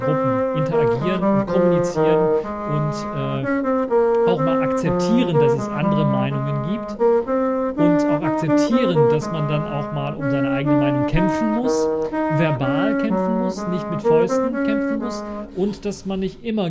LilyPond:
\new Staff \with { instrumentName = "bassoon" } { \time 4/4 \tempo 4 = 124 c'4. ais8 gis8 g8 f4 | dis4 gis2 cis'8 c'8 | ais4 c'4 f4 ais8 gis8 | g4 gis4. ais8 c'4 |
d'4 dis'8 d'8 c'8 ais8 gis4~ | gis4 cis'4 d'4 dis'4 | dis4 dis'4 cis'4 fis4 | gis4 ais8 c'8 cis'4 gis4 | }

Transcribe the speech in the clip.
Gruppen interagieren und kommunizieren und äh, auch mal akzeptieren, dass es andere Meinungen gibt und auch akzeptieren, dass man dann auch mal um seine eigene Meinung kämpfen muss, verbal kämpfen muss, nicht mit Fäusten kämpfen muss und dass man nicht immer